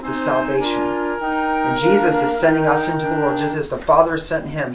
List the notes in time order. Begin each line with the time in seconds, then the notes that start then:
0.00 C4 D#4 C5 G#5
0.58 D4 F4 A#4
1.19 D#4 G5
1.80 A#3 D4 F5
2.38 D#3 D#4 G5
3.00 D4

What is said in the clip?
to salvation. And Jesus is sending us into the world just as the Father sent him.